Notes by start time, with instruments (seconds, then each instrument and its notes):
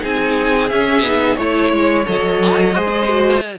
0.00 cello C4, viola D#4, violin G#4 G#5
0.68 cello C#4, viola C#4, violin E5
1.02 cello B3, viola D#4
1.36 cello A3, viola E4, violin C#5
1.72 cello G#3
2.05 cello F#3, viola A4, violin D#5
2.75 cello G#3, viola G#4, violin C5
3.08 viola F#4